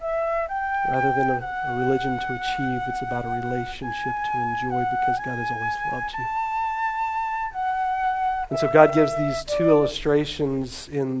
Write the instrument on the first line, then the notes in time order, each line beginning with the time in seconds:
flute
0.00 E5
0.47 G5
1.39 F#5
3.81 G#5
4.69 F#5
5.16 G#5
6.12 A5
7.51 F#5
8.49 E5
9.47 D5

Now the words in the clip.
Rather than a, a, religion to achieve, it's about a relationship to enjoy because God has always loved you. And so God gives these two illustrations in